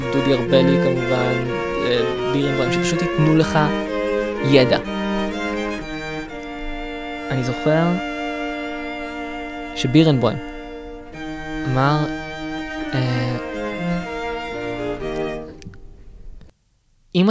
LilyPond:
<<
  \new Staff \with { instrumentName = "violin" } { \time 4/4 \tempo 4 = 124 cis''4 c''4 f''4 cis''4 | dis''4 f''4 cis''4 dis''4 | c''4 ais'4 dis''4 f''8 g''16 gis''16 | g''4 f''2.~ |
f''1~ | f''2. g''4~ | g''1 | f''2. dis''4 | }
  \new Staff \with { instrumentName = "violin" } { \time 4/4 ais'4 a'4 c''4 ais'4 | a'8 ais'8 c''4. ais'16 gis'16 ais'4 | gis'4 f'4 ais'4 c''4 | ais'1~ |
ais'1~ | ais'1~ | ais'2. c''4~ | c''4 ais'4. gis'8 g'4 | }
  \new Staff \with { instrumentName = "viola" } { \time 4/4 f'1 | fis'4 f'2 dis'4~ | dis'4 d'4 dis'2~ | dis'4 d'2.~ |
d'1~ | d'2. dis'4~ | dis'1~ | dis'2 d'4 ais4 | }
  \new Staff \with { instrumentName = "cello" } { \time 4/4 ais4 f4 a4 ais8 cis'8 | c'8 ais8 a8 f8 ais8 gis8 g4 | gis2 g4 gis4 | dis4 ais2.~ |
ais1~ | ais2. dis4~ | dis2 dis'8 d'8 c'8 ais8 | gis8 f8 ais4 ais,4 dis4 | }
>>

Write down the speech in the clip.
דודי ארבלי כמובן, אה, בירנבוים, שפשוט ייתנו לך ידע. אני זוכר שבירנבוים אמר, אה, אם